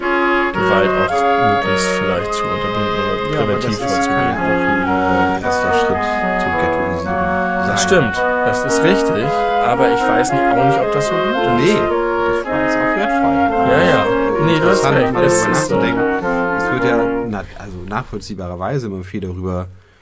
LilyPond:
<<
  \new Staff \with { instrumentName = "flute" } { \time 4/4 \tempo 4 = 111 cis''4. dis''8 f''4 dis''4~ | dis''2. f''8 fis''8 | gis''4 fis''4 dis''2 | cis''2. dis''4~ |
dis''4 f''4 fis''4 f''4 | dis''4 f''8 dis''8 cis''4 dis''4 | f''4. dis''8 cis''4 c''8 cis''16 dis''16 | c''4 ais'4 a'4 ais'4 | }
  \new Staff \with { instrumentName = "oboe" } { \time 4/4 gis'4 ais'8 c''8 cis''2 | c''2. cis''4 | gis'4 ais'4 fis'4 gis'4~ | gis'4 fis'2.~ |
fis'4 b'4 ais'4 gis'8 ais'8 | c''2 ais'4 gis'4~ | gis'8 ais'8 c''4. ais'4 a'16 g'16 | a'4 ais'8 fis'8 f'2 | }
  \new Staff \with { instrumentName = "clarinet" } { \time 4/4 f'4 fis'4 gis'4 ais'4 | gis'1 | cis'2 b2~ | b4 ais2 b4 |
cis'4 gis'4 cis'8 dis'8 f'8 g'8 | gis'8 fis'8 f'2 dis'4 | cis'4 c'4 cis'8 f'8 fis'8 c'8 | f'8 dis'8 cis'4 c'8 cis'16 dis'16 cis'4 | }
  \new Staff \with { instrumentName = "bassoon" } { \time 4/4 cis'4 fis4 cis4 fis4 | gis2. cis'4 | f4 fis4 b8 ais8 gis8 fis8 | e4 fis2 b4 |
ais4 gis4 ais8 c'8 cis'4 | gis4 a4 ais4 c'4 | cis'4 a4 ais4 dis4 | f4 fis8 dis8 f4 ais,4 | }
>>